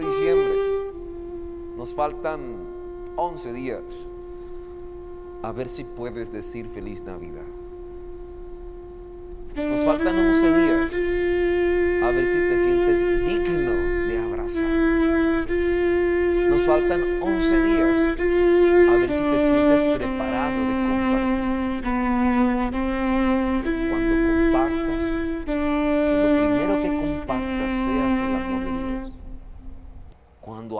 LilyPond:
\new Staff \with { instrumentName = "viola" } { \time 4/4 \tempo 4 = 66 g'4 f'2.~ | f'1~ | f'2~ f'8 d'8 e'4 | f'1 |
e'4 f'2 e'4 | f'4 d'4 c'2 | b4 c'4 e'2 | d'2 c'2 | }